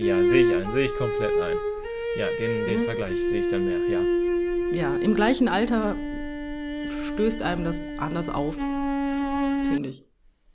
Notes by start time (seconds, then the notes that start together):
0.00 F4
0.64 G#4
1.84 A#4
3.07 F4
5.51 D4
8.57 C#4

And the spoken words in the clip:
Ja, sehe ich ein, sehe ich komplett ein. Ja, den, den Ne? Vergleich sehe ich dann mehr, ja. Ja, im gleichen Alter stößt einem das anders auf, finde ich.